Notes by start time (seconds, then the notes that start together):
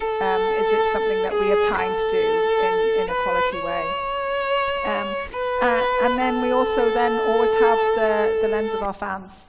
0.00 A4
1.30 G#4
1.76 A4
3.08 B4
3.52 C#5
5.32 B4
6.19 A4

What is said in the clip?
um, is it something that we have time to do in, in a quality way? Um, uh, and then we also then always have the, the lens of our fans.